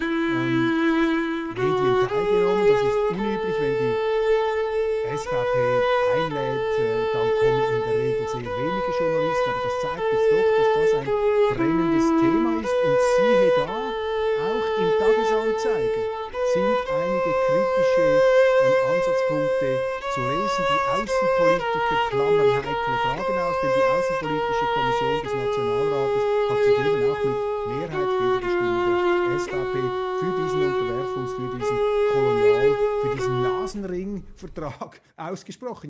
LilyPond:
\new Staff \with { instrumentName = "violin" } { \time 4/4 \tempo 4 = 57 e'4. fis'8 gis'4 a'4~ | a'4 b'4 a'2 | b'4. a'4 gis'8 e'4 | b'4 a'2~ a'8 b'8 |
c''2. cis''4 | c''8 ais'8 gis'8 ais'8 c''4 ais'4 | gis'2~ gis'8 fis'8 f'4 | fis'2 gis'4. fis'8 | }